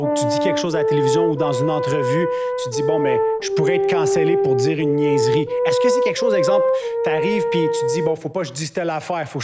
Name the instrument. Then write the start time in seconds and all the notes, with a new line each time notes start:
horn
0.01 D4
0.70 A4
1.36 B4
2.72 A4
3.41 G4
4.78 A4
5.46 B4
6.15 C5
6.81 A#4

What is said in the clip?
ou que tu dis quelque chose à la télévision ou dans une entrevue, tu dis, bon, mais je pourrais être cancellé pour dire une niaiserie? Est-ce que c'est quelque chose, exemple, tu arrives puis tu dis, bon, faut pas que je dise telle affaire, faut que